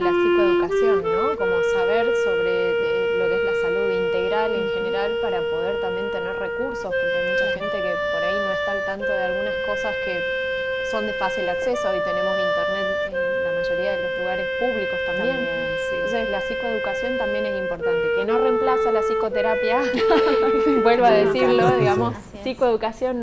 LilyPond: \new Staff \with { instrumentName = "clarinet" } { \time 4/4 \tempo 4 = 87 f'4 g'8 a'8 ais'2~ | ais'1~ | ais'2 c''4 d''4~ | d''4 c''2.~ |
c''4 d''2 c''4~ | c''1~ | c''4.~ c''16 ais'8. a'4. | b'4 a'4. g'8 fis'4 | }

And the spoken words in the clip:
la psicoeducación, ¿no? Como saber sobre eh, lo que es la salud integral en general para poder también tener recursos, porque hay mucha Claro. gente que por ahí no está al tanto de algunas cosas que son de fácil acceso. Hoy tenemos internet en la mayoría de los lugares públicos también. También, sí. Entonces la psicoeducación también es importante, que no reemplaza la psicoterapia, vuelvo a decirlo, claro. digamos, psicoeducación